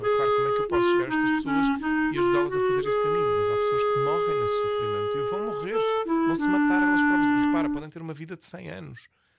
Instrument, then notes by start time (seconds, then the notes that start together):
clarinet
0.00 G#4
0.69 F4
1.06 D#4
1.42 C#4
1.78 D#4
2.13 F4
2.48 F#4
2.82 G#4
5.69 A4
6.06 E4
6.37 D4